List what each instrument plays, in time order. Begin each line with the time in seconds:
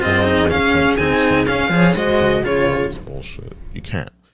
0.00 cello C4 F4, horn G#4, violin D#5
0.23 cello D#4
0.48 cello C#4, violin F5
0.96 cello C4 D#4, violin G#5
1.46 cello C#4, violin F5
1.69 cello F3 G#4, horn C#5
1.95 cello G#3 F#4, horn C5, violin D#5
2.43 cello C#3 F4, horn G#4, violin C#5